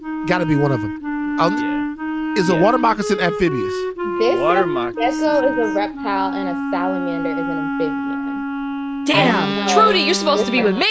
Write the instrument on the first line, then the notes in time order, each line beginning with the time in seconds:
clarinet
0.00 D#4
1.00 D4
1.95 D#4
2.97 G#4
3.42 F#4
3.95 F4
4.92 D#4
5.92 C#4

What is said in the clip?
Got to be one of them. Um, Yeah. Is a water moccasin amphibious? This Water says gecko is a reptile and a salamander is an amphibian. Damn, Oh. Trudy, you're supposed to be with me.